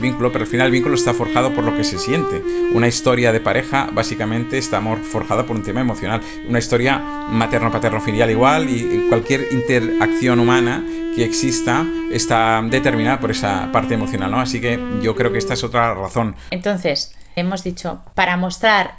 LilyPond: \new Staff \with { instrumentName = "viola" } { \time 4/4 \tempo 4 = 123 d'8 dis'8 f'4. dis'8 d'4 | g'4 f'4 dis'2~ | dis'1~ | dis'2 d'2~ |
d'4 c'4 f'4 ais'4 | e'4 f'4 e'2~ | e'2 d'4 c'4~ | c'2 b4 g4 | }